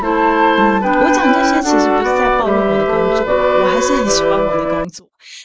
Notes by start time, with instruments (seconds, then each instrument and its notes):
0.00 bassoon A3, clarinet E4, oboe C5, flute A5
0.81 bassoon B3, clarinet D4, oboe B4, flute G5
1.23 bassoon C#4, clarinet E4
1.61 bassoon D4, clarinet F#4, oboe A4, flute F#5
2.02 bassoon B3, oboe D5
2.41 bassoon G3, clarinet G4, oboe B4, flute E5
2.86 bassoon A3
3.24 bassoon B3, clarinet F#4, flute D5
3.64 flute C#5
4.03 bassoon E3, clarinet G4, flute D5
4.48 clarinet E4